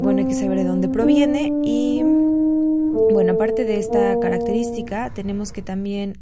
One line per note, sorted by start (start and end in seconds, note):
0.00 0.97 C4
1.01 1.95 D4
1.95 2.92 D#4
2.93 3.88 A3
3.88 4.85 A#3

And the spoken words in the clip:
bueno hay que saber de dónde proviene y bueno aparte de esta característica tenemos que también